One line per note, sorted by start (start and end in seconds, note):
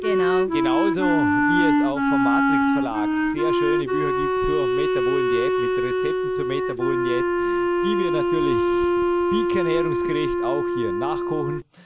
0.00 0.47 F#4
0.47 0.95 E4
0.97 1.92 D4
1.92 2.89 C#4
2.89 3.35 D#4
3.35 3.84 F4
3.84 6.74 F#4
6.77 11.60 F4